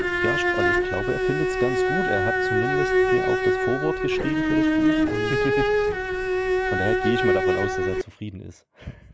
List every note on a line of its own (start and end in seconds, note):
0.00 0.81 F4
0.81 4.19 F#4
4.23 5.07 D#4
5.07 5.91 G#4
5.91 8.01 F#4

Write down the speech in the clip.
ja, also ich glaube, er findet es ganz gut. Er hat zumindest mir auch das Vorwort geschrieben für das Buch und Von daher gehe ich mal davon aus, dass er zufrieden ist.